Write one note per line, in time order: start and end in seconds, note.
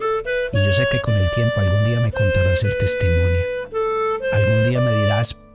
0.00 0.24 A4
0.25 0.51 B4
0.53 1.05 C#5
1.05 2.10 D5
2.12 2.62 C5
2.62 3.67 B4
3.71 4.19 A4
4.19 4.72 C5
4.73 5.25 D5